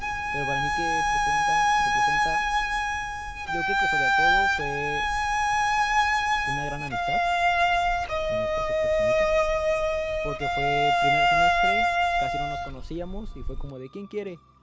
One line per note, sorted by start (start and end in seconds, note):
0.00 3.46 G#5
3.47 4.59 G5
4.59 6.90 G#5
6.90 8.06 F5
8.08 10.38 D#5
10.38 12.69 F5